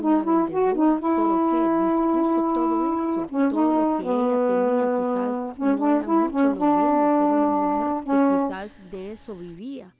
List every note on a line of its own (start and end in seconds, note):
0.00 0.23 D#4
0.23 0.48 E4
0.50 0.74 F#4
0.74 0.99 D#4
0.99 3.25 E4
3.29 3.52 C#4
3.52 4.02 D#4
4.02 5.53 B3
5.56 5.78 C#4
5.78 6.03 D4
6.04 6.29 E4
6.29 6.55 C#4
6.56 8.03 D4
8.03 8.53 C#4